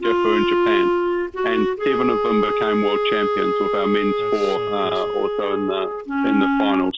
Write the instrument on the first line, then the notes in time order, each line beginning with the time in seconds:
clarinet
0.00 F4
1.33 F#4
1.76 G#4
6.05 C#4